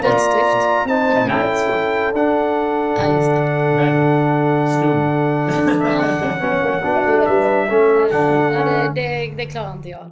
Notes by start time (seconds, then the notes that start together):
0.00 A#3 F4 D5 A#5
0.84 C4 D#4 C5 A5
1.28 C#4 E4 A4 G5
2.13 D4 F#5
2.98 D3
5.55 D4
5.79 E5
5.98 F#5
6.22 C#4
6.39 B3 C#4 C#5
6.62 A#3
6.82 B3 D4 F#4
7.05 A3
7.24 G3 B4 E5
7.68 A3 C#4 A4
8.10 D3 D4 F#5
8.53 C#4